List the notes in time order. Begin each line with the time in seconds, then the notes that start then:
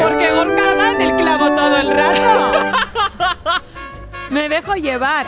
0.00 D4 A4 D5 F#5
0.22 D#4 C5
0.43 E4 G4 B4 G5
0.71 D4
0.91 C4 E5 A5
1.38 D4 F#4 D5
1.61 C5
1.82 G3 D4 B4 G5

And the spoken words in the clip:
Porque Gorka da en el clavo todo el rato. Me dejo llevar.